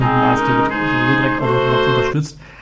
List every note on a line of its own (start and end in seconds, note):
0.00 1.39 G#3
0.00 0.37 C4
0.00 0.69 D#4
0.00 0.35 G#4
0.35 0.69 C#4
0.35 0.69 A#4
0.69 1.40 D#4
0.69 1.40 G#4
0.69 2.12 C5
1.39 2.10 A3
1.39 2.13 F#4
1.39 2.13 C5